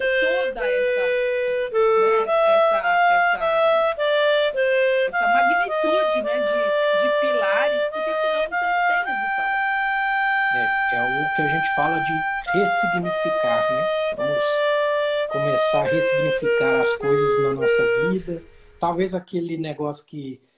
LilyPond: \new Staff \with { instrumentName = "clarinet" } { \time 4/4 \tempo 4 = 106 c''4 b'2 a'4 | e''4 f''4 e''4 d''4 | c''4 f''4 dis''4 d''4~ | d''2 dis''4 f''4 |
g''1~ | g''2 f''4 dis''4~ | dis''4 d''2 dis''4 | c''4 ais'4 gis'4 ais'4 | }